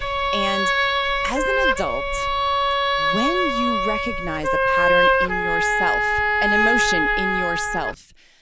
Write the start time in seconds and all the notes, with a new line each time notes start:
0.00 C#5
1.35 C5
1.75 C#5
4.43 C5
5.28 G#4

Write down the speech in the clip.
And as an adult, when you recognize a pattern in yourself, an emotion in yourself